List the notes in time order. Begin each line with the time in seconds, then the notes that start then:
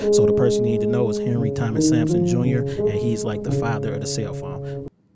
0.00 G#3
1.36 C#3
1.74 D#3
2.08 F3
2.43 C#3
2.77 G#3
3.47 C#3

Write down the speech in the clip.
So the person you need to know is Henry Thomas Sampson Jr. and he's like the father of the cell phone.